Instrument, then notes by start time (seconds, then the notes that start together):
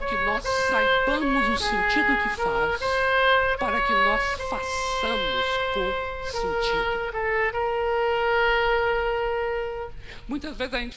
oboe
0.00 C#5
0.44 C5
1.20 C#5
1.60 G#4
2.38 A#4
2.80 C5
3.57 C#5
4.39 C5
6.33 A#4
7.13 A4
7.53 A#4